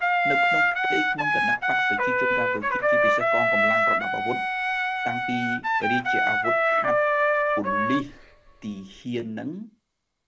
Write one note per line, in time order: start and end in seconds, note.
0.00 0.75 F5
0.75 1.15 F#5
1.18 1.58 G#5
1.61 1.98 F#5
1.98 2.59 B4
2.62 2.70 C#5
2.70 2.80 B4
2.82 3.19 D5
3.19 4.00 E5
4.00 5.61 F#5
5.63 5.82 A5
5.82 6.02 G5
6.04 6.43 F#5
6.43 6.83 E5
6.83 7.63 D5
7.63 8.04 C#5